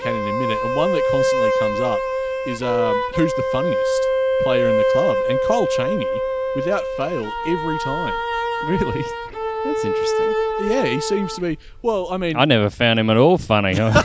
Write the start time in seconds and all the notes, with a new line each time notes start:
0.00 C5
2.61 B4
3.12 C5
7.22 A#4
9.33 A4